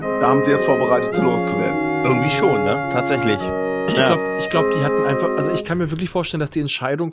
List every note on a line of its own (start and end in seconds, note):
0.00 0.54 G#3
0.00 1.12 C4
0.00 1.68 G#4
0.00 1.12 D#5
0.54 1.11 F#3
1.12 1.67 F3
1.12 4.50 C#4
1.12 3.38 F5
1.67 2.24 D#3
1.67 2.25 F#4
2.25 3.39 C#3
2.25 2.81 G#4
2.83 3.39 F4
3.39 4.52 F#3
3.39 4.51 A#4
3.39 5.66 D#5
4.50 5.66 G#3
4.50 5.63 C4
4.50 5.08 G#4
5.08 5.65 F#4